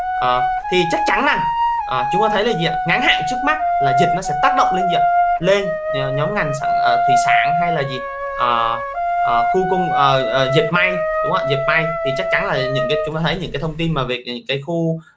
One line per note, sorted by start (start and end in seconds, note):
0.00 0.59 F#5
0.62 1.21 G#5
1.23 1.80 A#5
1.80 2.39 G#5
2.44 3.58 F#5
3.58 4.18 F5
4.22 4.79 F#5
4.79 5.38 F5
5.40 6.58 D#5
6.58 7.76 F5
7.76 8.94 C#5
8.94 9.53 F5
9.53 10.11 F#5
10.11 10.71 E5
10.73 11.31 D#5
11.31 12.50 E5
12.50 13.10 D#5